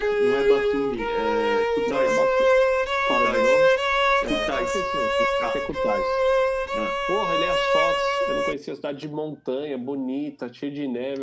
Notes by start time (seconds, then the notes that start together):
0.00 G#4
0.97 A#4
1.92 C5
2.86 C#5
3.32 C5
3.76 C#5
4.28 D#5
4.51 C#5
5.73 C5
6.67 C#5